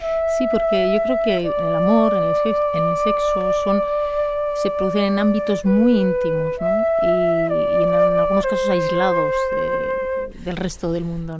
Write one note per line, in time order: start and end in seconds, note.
0.00 1.41 E5
1.42 5.63 D5
5.63 6.57 B4
6.58 7.49 E5
7.49 8.42 D5
8.42 10.30 C5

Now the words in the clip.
Sí, porque yo creo que en el amor, en el, en el sexo, son se producen en ámbitos muy íntimos ¿no? y, en, algunos casos aislados del resto del mundo.